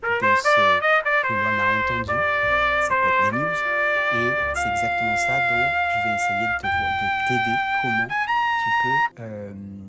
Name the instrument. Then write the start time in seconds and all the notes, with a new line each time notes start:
trumpet
0.02 A#4
0.21 C5
0.44 D5
0.81 D#5
1.04 D5
1.23 C5
2.07 D5
2.90 C5
3.31 D5
4.55 F5
6.63 G5
8.09 G#5
8.27 A#5